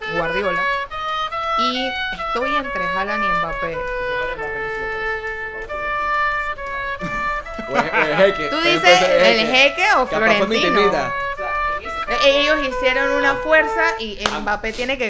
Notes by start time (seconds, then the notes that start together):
0.01 A4
0.23 B4
0.42 C#5
0.90 D#5
1.30 E5
1.74 F#5
2.18 E5
2.40 D5
2.63 C#5
3.06 D5
3.47 C#5
3.72 B4
4.36 A4
5.68 D5
6.56 C#5
6.98 D5
7.45 E5
10.05 C#5
10.53 D5
10.93 C#5
11.36 D5
11.84 E5
12.06 D5
12.27 C#5
12.70 B4
13.57 A4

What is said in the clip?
Guardiola. Y estoy entre Haaland y Mbappé. Si se gana Mbappé no se lo merece. Lo pagó Florentino. Claro. O es- o es jeque. ¿Tú dices el jeque o Florentino? O sea, en ese Eh, caso, Ellos hicieron Ah. una fuerza y Mbappé tiene que